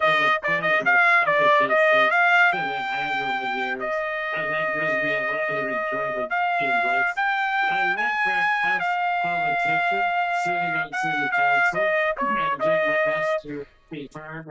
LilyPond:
\new Staff \with { instrumentName = "trumpet" } { \time 4/4 \tempo 4 = 143 dis''4 d''8 dis''8 f''4 d''4 | dis''4 f''4 g''2~ | g''4 dis''2.~ | dis''2. f''4~ |
f''4 g''2 gis''4~ | gis''4 f''2.~ | f''2 fis''4 f''4 | dis''4 cis''4 dis''2 | }